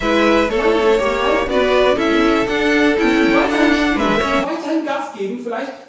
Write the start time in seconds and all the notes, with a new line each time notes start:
0.00 G#3 E4 B4 E5
0.49 A3 A4 C#5
0.98 A#3 G4 C#5
1.46 B3 F#4 B4 D5
1.95 C#4 E4 A4 E5
2.47 D4 F#5
2.96 C#4 E4 G5
3.46 D4 F#5
3.95 G#3 B4 E5
4.18 A#3 C#4 C#5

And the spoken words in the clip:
solange du im alten Spiel drin steckst, wirst du weiterhin spielen, wirst du weiterhin Gas geben, vielleicht